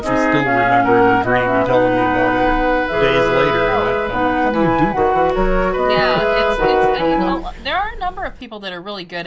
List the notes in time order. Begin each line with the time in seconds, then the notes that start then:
0.00 C4 D#4 G#4 D#5
0.44 C#4 F5
0.83 A#3 A#4 F#5
1.23 B3 F#4 D#5
1.46 C#4 E5
1.64 D#4 B4 F#5
2.87 E3 G#4 E5
3.70 G#3
4.11 B3 D#4 F#5
4.52 E3 E4 G#5
4.91 D#3 F#4 F#5
5.13 E3
5.34 F#3 A#4 C#5
5.72 B3 B4 D#5
6.15 G#3 G#4 E5
6.56 D#3 F#4 F#5
6.96 E3 E4 G#5
7.17 F#3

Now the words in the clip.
She's still remembering her dream and telling me about it, or days later, oh. and I, am like, "How do you do that?" yeah, it's it's you know, there are a number of people that are really good